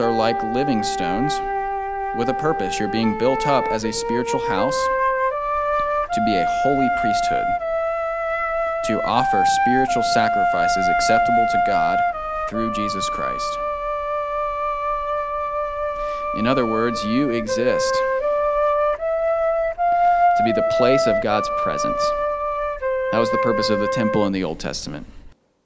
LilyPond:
\new Staff \with { instrumentName = "flute" } { \time 4/4 \tempo 4 = 79 g'1 | a'4 ais'4 c''4 d''4 | f''2 e''2 | g''4 f''2. |
dis''8 d''2.~ d''8~ | d''2. c''4 | d''4 e''4 f''4 e''4 | d''2 c''2 | }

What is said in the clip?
are like living stones with a purpose. You're being built up as a spiritual house to be a holy priesthood, to offer spiritual sacrifices acceptable to God through Jesus Christ. In other words, you exist to be the place of God's presence. That was the purpose of the temple in the Old Testament.